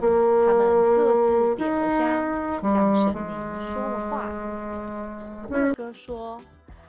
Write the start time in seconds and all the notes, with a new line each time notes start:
0.00 A#3
1.58 D#4
2.62 G3
3.13 G#3
5.49 C#4